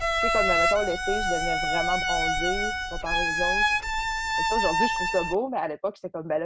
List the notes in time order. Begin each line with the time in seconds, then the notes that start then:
0.00 E5
0.75 F#5
3.06 G#5
3.82 A5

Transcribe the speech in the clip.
sais, comme, mettons, l'été, je devenais vraiment bronzée comparé aux autres. Mais tu sais, Aujourd'hui, je trouve ça beau, mais à l'époque, j'étais comme, ben là,